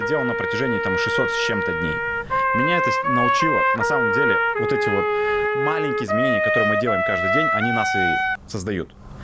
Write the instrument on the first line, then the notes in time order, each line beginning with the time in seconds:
trumpet
0.00 A#4
2.30 C5
3.03 C#5
3.39 C5
3.79 A#4
4.55 G#4
6.08 D#5
6.85 E5
7.60 F#5